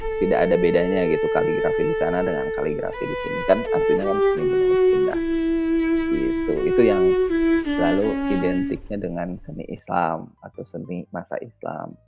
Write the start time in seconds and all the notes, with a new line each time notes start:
0.00 A4
2.93 B4
3.65 A4
4.02 G4
4.37 F#4
5.12 E4
6.56 F#4
7.29 E4
7.64 D4
8.03 C#4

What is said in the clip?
tidak ada bedanya gitu kaligrafi di sana dengan kaligrafi di sini kan artinya kan seni menulis indah gitu. Itu yang selalu identiknya dengan seni Islam atau seni masa Islam.